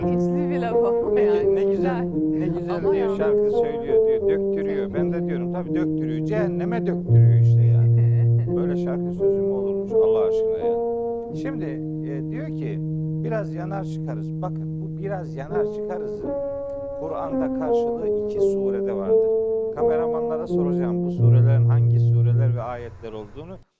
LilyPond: \new Staff \with { instrumentName = "tuba" } { \time 4/4 \tempo 4 = 85 f4 ais8 gis8 g8 f8 dis8 f8 | g8 gis8 ais8 a8 g4 f4 | dis4 f4 ais,2 | f4 g4 a4 ais4 |
dis1~ | dis2 gis4 cis'4~ | cis'8 c'8 ais8 gis8 g4 a4 | ais4 f4 ais,2 | }